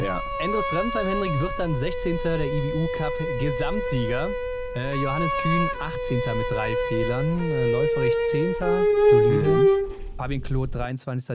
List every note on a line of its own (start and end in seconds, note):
0.00 1.64 C#5
1.64 4.92 B4
4.92 5.73 C#5
5.73 7.37 B4
7.38 8.61 A#4
8.61 9.43 G#4
9.43 9.84 G4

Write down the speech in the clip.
Ja. Endres Remsheim, Henrik, wird dann 16. der IBU Cup Gesamtsieger. Äh, Johannes Kühn 18. mit drei Fehlern. Äh, Läuferich 10. solide. Mhm. Fabian Kloth 23.